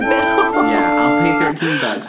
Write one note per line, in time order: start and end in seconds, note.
0.00 0.52 C#4
0.00 0.52 E4
0.00 1.52 A4
0.00 0.51 G5
0.52 1.52 D4
0.52 1.52 F5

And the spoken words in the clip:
bill. yeah, I'll pay thirteen bucks.